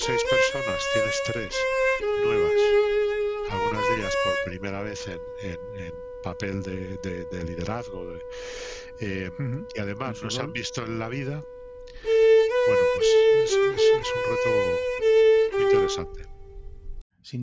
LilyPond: \new Staff \with { instrumentName = "violin" } { \time 4/4 \tempo 4 = 120 ais'8 c''8 cis''2 c''4 | gis'2. ais'8 b'8 | cis''4 b'2.~ | b'1~ |
b'1~ | b'1 | a'4 b'4 a'4 g'8 a'8 | b'2 a'4 g'4 | }